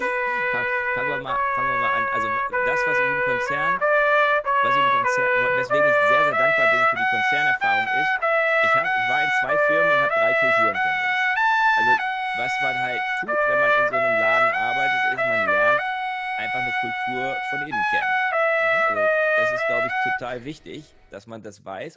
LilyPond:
\new Staff \with { instrumentName = "trumpet" } { \time 4/4 \tempo 4 = 95 b'2 cis''2 | b'4. cis''8 d''4 cis''4 | b'4 d''4 e''4 fis''4 | g''8 fis''8 e''4 fis''4 d''4 |
e''4 fis''4 a''4 fis''4~ | fis''4 d''4 e''4 fis''4 | e''8 d''8 fis''2. | gis''8 fis''8 e''4 dis''4 e''8 fis''8 | }